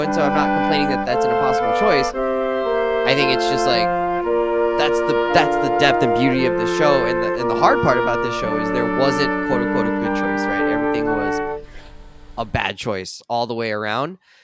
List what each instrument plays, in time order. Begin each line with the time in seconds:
0.00 bassoon G3, clarinet D4, oboe B4, flute G5
1.05 bassoon A3, clarinet A4, oboe C5, flute F5
1.57 bassoon B3, oboe D5
2.12 bassoon C4, clarinet G4, oboe C5, flute E5
2.64 bassoon A#3
3.16 bassoon A3, clarinet F4, flute F5
3.71 bassoon F3
4.23 bassoon A#3, oboe A#4, flute D5
5.27 bassoon D3, flute F5
5.83 bassoon D#3
6.31 bassoon F3, oboe A4, flute C5
7.36 bassoon A#2, oboe A#4, flute D5
8.41 bassoon F#3, clarinet D4, oboe A4
9.49 bassoon G3, flute A#4
10.03 oboe G4
10.55 bassoon D3, flute A4
11.05 oboe F#4